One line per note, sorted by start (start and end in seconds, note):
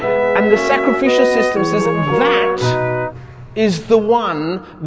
0.00 0.51 G#3
0.00 0.52 B3
0.00 0.49 G#4
0.00 1.03 E5
0.49 1.03 A#3
0.49 1.02 C#4
0.49 1.53 F#4
1.02 1.80 B3
1.02 1.53 B3
1.02 1.56 D#5
1.53 2.05 E3
1.53 2.08 G#4
1.53 2.59 C#5
1.81 1.92 A#3
1.92 2.05 G#3
2.08 2.60 F#3
2.08 2.61 A#3
2.08 3.11 F#4
2.60 3.12 B2
2.60 3.14 D#4
2.60 3.12 B4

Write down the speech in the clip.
And the sacrificial system says that is the one